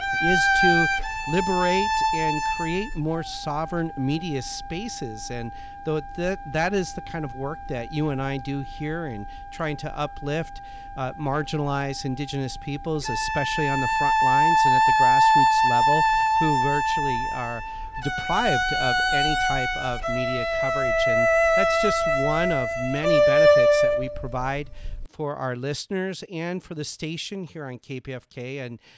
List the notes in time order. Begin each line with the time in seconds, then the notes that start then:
0.00 G5
1.02 A5
3.00 G5
13.04 A5
18.01 F#5
20.02 E5
23.02 D5